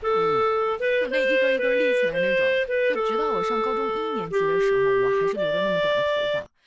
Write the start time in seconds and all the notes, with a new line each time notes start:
0.02 A4
0.80 B4
1.10 C5
1.58 B4
2.12 C5
2.68 B4
2.94 A4
4.30 G4
5.35 D5